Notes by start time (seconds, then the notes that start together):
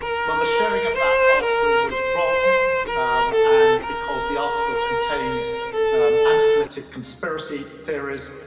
0.01 A#4
0.94 C5
1.40 A#4
1.90 C5
2.87 A#4
3.32 A4
3.82 A#4
5.71 A4